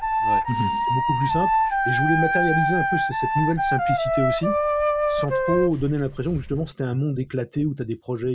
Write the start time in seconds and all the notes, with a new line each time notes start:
0.00 A5
0.44 A#5
1.29 A5
1.70 G5
3.10 A5
3.57 G5
3.78 F5
3.97 E5
4.41 D5
5.29 C5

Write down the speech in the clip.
ouais. Mhm. c'est beaucoup plus simple. Et je voulais matérialiser un peu cette nouvelle simplicité aussi, sans trop donner l'impression que justement c'était un monde éclaté où tu as des projets